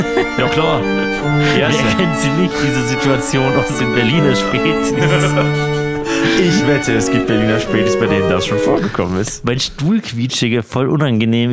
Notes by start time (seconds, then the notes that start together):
0.00 A#3 D4 A#4 F5
0.77 G3 G5
1.21 D3 A4 F5
1.60 A3 C#4 E5
2.49 D4 F#5
2.95 C#4
3.31 B3 B4 G5
3.71 A3 F#4 F#5
4.11 G3 B4 E5
4.52 A3 C#4 A4
4.92 D3 D4 F#5
6.05 C#4 E4 A5
6.23 G5
6.44 D4 F#5
6.85 A#3 C#4 F#4
7.05 E5
7.26 B3 D#4 D#5
7.44 E4 G#4
7.63 G3 F#4 A#4 C#5
8.06 D#3 G4 D#5
8.36 C#5
8.44 G#3 D#4 G#4 B4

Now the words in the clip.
ja, klar. Ja, Wer kennt sie nicht, diese Situation aus den Berliner Spätis? ich wette, es gibt Berliner Spätis, bei denen das schon vorgekommen ist. Mein Stuhl quietschige, voll unangenehm.